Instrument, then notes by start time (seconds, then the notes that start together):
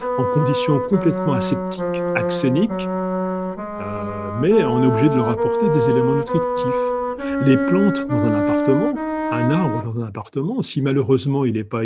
bassoon
0.00 B3
0.91 F#3
1.77 F3
2.68 F#3
3.56 G#3
4.50 A3
5.35 A#3
6.26 B3
7.16 C#4
8.07 D4
8.94 D#4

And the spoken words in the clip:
en conditions complètement aseptiques, axéniques, euh, mais on est obligé de leur apporter des éléments nutritifs. Les plantes dans un appartement, un arbre dans un appartement, si malheureusement il n'est pas